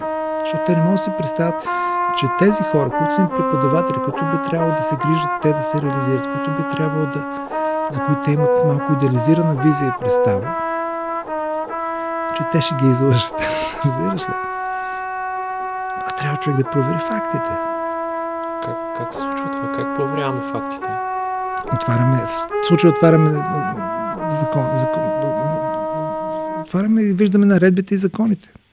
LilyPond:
\new Staff \with { instrumentName = "trombone" } { \time 4/4 \tempo 4 = 72 dis'2 f'4 dis'8 d'8 | c'4 cis'8 dis'8 f'8 dis'8 cis'4~ | cis'4 dis'8 cis'8 b8 cis'8 dis'8 fis'8 | b8 e'4 dis'8 e'2 |
dis'8 e'8 fis'2. | e'2. cis'4~ | cis'4 fis'4 e'4 gis'4 | fis'8 e'8 dis'2. | }